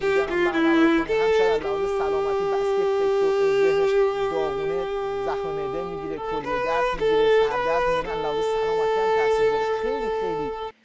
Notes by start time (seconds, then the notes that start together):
0.00 G4
0.29 F4
0.53 E4
1.07 A4
1.62 G4
6.16 A4
6.44 B4
6.99 A4
7.50 B4
8.05 A4